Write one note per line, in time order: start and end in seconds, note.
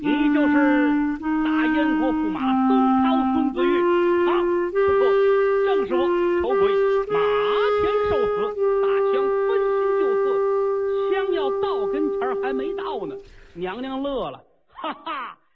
0.00 1.18 D4
1.19 2.37 D#4
2.37 3.54 C4
3.54 4.72 F4
4.72 5.88 G4
5.88 6.46 F4
6.46 7.05 G4
7.06 8.53 G#4
8.53 13.24 G4